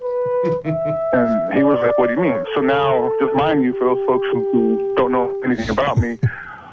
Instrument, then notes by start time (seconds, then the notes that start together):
horn
0.00 B4
0.64 E5
1.54 D5
2.15 C#5
2.44 A4
3.69 G4